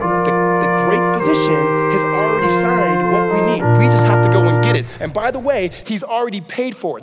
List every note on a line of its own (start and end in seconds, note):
0.00 1.20 F3
0.00 1.20 F4
0.00 3.00 A#4
0.00 1.19 D5
1.19 2.40 D#3
1.19 2.41 G4
1.19 3.58 C5
2.41 3.62 F3
2.41 3.28 F4
3.01 3.61 A4
3.28 3.58 D#4
3.60 4.83 A#2
3.60 4.80 D4
3.60 4.82 F4
3.60 4.79 A#4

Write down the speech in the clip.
the, the great physician has already signed what we need. We just have to go and get it. And by the way, he's already paid for it.